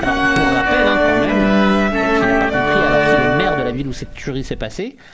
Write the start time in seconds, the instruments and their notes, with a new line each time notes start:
0.00 cello A#3, viola C#4, oboe F#4, violin F#5
0.65 cello B3, viola D4, violin D5
0.98 cello A3
1.27 cello G3, oboe B4, violin E5
1.91 cello A3, viola C#4, oboe A4
2.20 oboe G4
2.49 cello D3, viola A3, oboe F#4, violin D5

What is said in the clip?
Alors, pour rappel, hein, quand même, peut-être qu'il n'a pas compris, alors qu'il est maire de la ville où cette tuerie s'est passée,